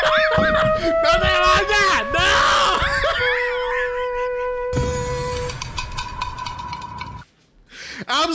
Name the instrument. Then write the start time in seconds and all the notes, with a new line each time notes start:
flute
0.00 D#5
0.80 E5
1.19 D#5
1.59 C#5
3.17 B4